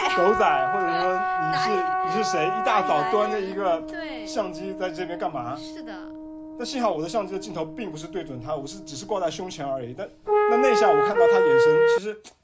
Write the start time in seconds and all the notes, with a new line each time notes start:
0.00 F#4
3.39 D#4
10.27 G#4
11.14 A#4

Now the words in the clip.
狗仔，或者说你是 你是谁？一大早端着一个对相机在这边干嘛？是的。但幸好我的相机的镜头并不是对准他，我是只是挂在胸前而已。但那那下我看到他眼神其实